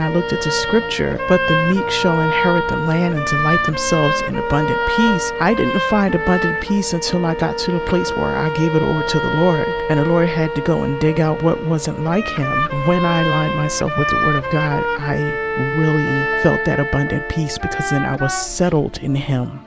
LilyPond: \new Staff \with { instrumentName = "oboe" } { \time 4/4 \tempo 4 = 104 ais'2 c''4 ais'4~ | ais'4. d''4 c''4 ais'8~ | ais'4. c''4 a'4 ais'8~ | ais'1~ |
ais'1~ | ais'4 dis''8 d''8 c''2 | d''4 c''8 ais'8 a'2~ | a'2~ a'8 g'4 fis'8 | }